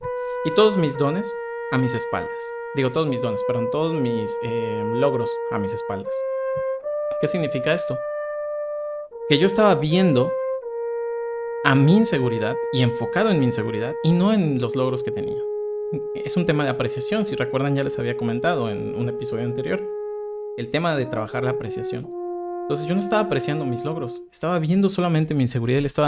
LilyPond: \new Staff \with { instrumentName = "horn" } { \time 4/4 \tempo 4 = 79 b'4~ b'16 ais'2~ ais'8. | b'4 ais'2. | c''4 d''2. | ais'4 c''4 ais'2~ |
ais'2. gis'4~ | gis'1~ | gis'2.~ gis'8 dis'8 | gis'8 fis'8 f'2. | }